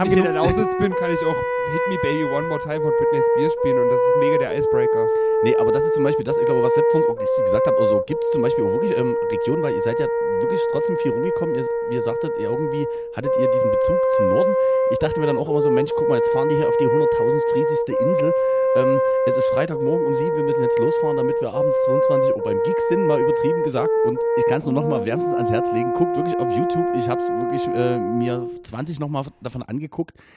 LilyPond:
\new Staff \with { instrumentName = "horn" } { \time 4/4 \tempo 4 = 67 fis'4 b'2 ais'4 | b'4 a'2 ais'4 | c''4 ais'2.~ | ais'2~ ais'8. c''4~ c''16~ |
c''8. ais'8 a'8 ais'2~ ais'16 | c''2 ais'2 | c''4 ais'4. a'8 ais'8 ais8 | f'1 | }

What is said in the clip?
haben ich in der Lausitz bin, kann ich auch Hit Me Baby One More Time von Britney Spears spielen und das ist mega der Icebreaker. Nee, aber das ist zum Beispiel das, ich glaube, was Sepp von uns auch richtig gesagt hat, also gibt es zum Beispiel auch wirklich ähm, Regionen, weil ihr seid ja wirklich trotzdem viel rumgekommen, ihr, wie ihr sagtet, ihr irgendwie hattet ihr diesen Bezug zum Norden. Ich dachte mir dann auch immer so, Mensch, guck mal, jetzt fahren die hier auf die 100.000 friesigste Insel. Ähm, es ist Freitagmorgen um sieben, wir müssen jetzt losfahren, damit wir abends 22 Uhr beim Gig sind, mal übertrieben gesagt. Und ich kann es nur noch mal wärmstens ans Herz legen. Guckt wirklich auf YouTube. Ich habe es wirklich äh, mir 20 noch mal davon angeguckt.